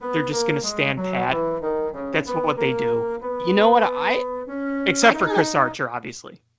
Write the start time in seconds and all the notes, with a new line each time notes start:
0.00 B3
0.32 A#3
0.62 G#3
0.95 F#3
1.29 E3
1.60 D#3
1.92 C#3
2.25 B3
2.56 A#3
3.20 B3
4.46 C#4
5.12 D#4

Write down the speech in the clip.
They're just going to stand pat. That's what they do. You know what? I except I for Chris Archer, obviously.